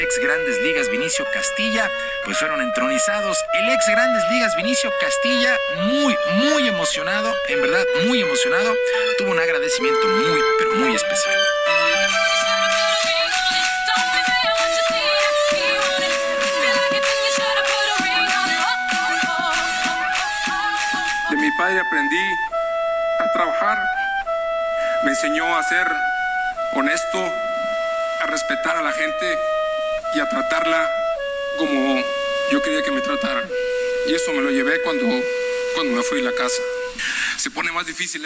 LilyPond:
\new Staff \with { instrumentName = "clarinet" } { \time 4/4 \tempo 4 = 52 b'4 cis''4 dis''4 e''4 | cis''4 d''4 cis''8 b'4.~ | b'8 a'4 d''4 e''4 fis''8~ | fis''8 e''8 d''8 cis''2 fis''8~ |
fis''4. gis''4 a''4 e''8~ | e''8 fis''16 g''16 e''4 fis''4 e''4~ | e''4 dis''4 e''4 cis''4~ | cis''4 b'2. | }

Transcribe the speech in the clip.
ex Grandes Ligas Vinicio Castilla, pues fueron entronizados. El ex Grandes Ligas Vinicio Castilla, muy, muy emocionado, en verdad, muy emocionado, tuvo un agradecimiento muy, pero muy especial. De mi padre aprendí a trabajar, me enseñó a ser honesto, a respetar a la gente y a tratarla como yo quería que me trataran. Y eso me lo llevé cuando, cuando me fui a la casa. Se pone más difícil